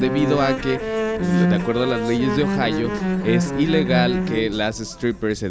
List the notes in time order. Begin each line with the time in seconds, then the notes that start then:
0.00 C3
0.38 C4
0.60 A#3
0.79 A3
1.19 F3
1.61 A#3
2.19 G#3
2.41 G3
2.64 D#3
2.84 G#3
3.00 F#3
3.27 F3
3.44 C#3
3.66 F#3
3.87 F3
4.07 F#3
4.26 D#3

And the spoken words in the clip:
debido a que, de acuerdo a las leyes de Ohio, es ilegal que las strippers se